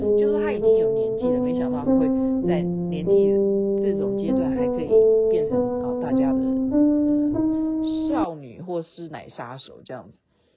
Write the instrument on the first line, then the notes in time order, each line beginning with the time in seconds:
tuba
0.00 G#3
0.60 A3
1.20 B3
1.85 C4
2.42 F3
3.05 G3
4.27 C4
4.55 B3
4.88 A3
5.50 B3
6.10 C4
6.71 D4
7.34 D#4